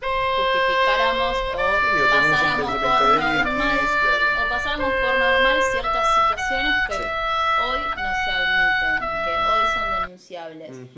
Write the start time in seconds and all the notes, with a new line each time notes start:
0.02 C5
1.57 D5
2.67 E5
3.20 F5
3.44 D5
4.78 C5
5.83 E5
6.36 F#5
6.90 E5
7.96 F#5
9.00 E5